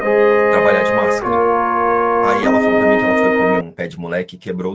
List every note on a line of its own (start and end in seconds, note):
0.00 1.22 G#3
0.00 1.22 G#4
0.00 1.21 C5
0.00 1.20 D#5
1.22 2.42 A#3
1.22 2.42 F4
1.22 2.43 A#4
1.22 2.43 C#5
2.42 3.61 C4
2.42 3.61 D#4
2.42 3.03 G#4
2.42 3.61 D#5
3.03 3.61 A#4